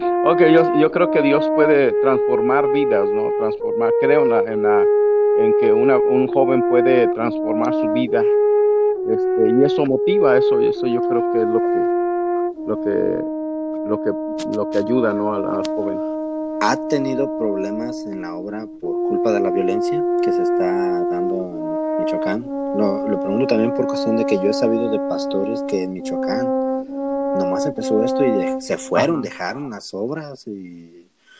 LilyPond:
\new Staff \with { instrumentName = "horn" } { \time 4/4 \tempo 4 = 67 f'4 dis'4 gis'2 | ais'4 gis'2 f'4 | dis'4 gis'4 fis'4 gis'4 | f'2 dis'2~ |
dis'1~ | dis'4 f'2. | dis'4 cis'2.~ | cis'4 c'4 cis'4 c'4 | }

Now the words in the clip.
Ok, yo, yo creo que Dios puede transformar vidas, ¿no? Transformar, creo en, la, en, la, en que una, un joven puede transformar su vida. Este, y eso motiva, eso, eso yo creo que es lo que, lo que, lo que, lo que ayuda, ¿no? Al joven. ¿Ha tenido problemas en la obra por culpa de la violencia que se está dando en Michoacán? Lo, lo pregunto también por cuestión de que yo he sabido de pastores que en Michoacán nomás empezó esto y de- se fueron, dejaron las obras y